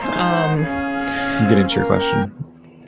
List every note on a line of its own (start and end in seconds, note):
0.00 0.57 G#3
0.00 0.58 D#4
0.00 0.56 C5
0.00 0.27 G#5
0.27 0.55 F#5
0.56 1.14 C#3
0.56 2.25 C#4
0.56 1.68 G#4
0.56 1.98 F5
1.14 1.42 C#4
1.42 1.70 C4
1.70 2.25 A#3
1.70 2.25 A#4
1.98 2.25 G5